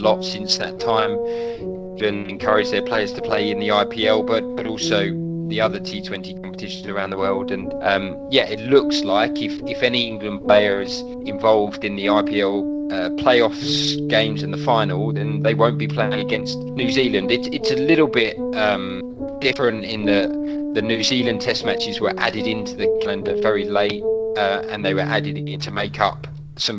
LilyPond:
\new Staff \with { instrumentName = "tuba" } { \time 4/4 \tempo 4 = 75 fis4 ais4 fis4 b4 | ais4 b4 e4 fis4~ | fis4 b8 cis'4. d'4 | cis'4 b4 cis'4 d'4~ |
d'4 d2. | b4 c'8 b8 a4 b4 | cis'4 d'4 cis'8 b8 ais8 fis8 | b8 a8 gis4 a4 d4 | }